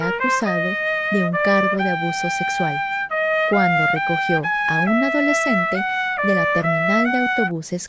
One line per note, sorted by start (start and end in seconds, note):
0.00 0.19 A#4
0.19 0.41 C5
0.44 1.32 D#5
1.32 1.76 D5
1.78 3.10 G5
3.10 3.52 D#5
3.52 3.95 F5
3.95 4.40 G5
4.42 4.86 G#5
4.86 5.74 E5
5.75 6.17 F#5
6.17 6.61 D5
6.62 7.05 E5
7.05 7.49 F#5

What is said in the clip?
acusado de un cargo de abuso sexual cuando recogió a un adolescente de la terminal de autobuses